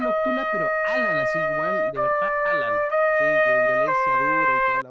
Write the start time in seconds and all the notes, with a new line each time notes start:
0.00 D#5
1.95 D5
2.90 D#5
3.87 C5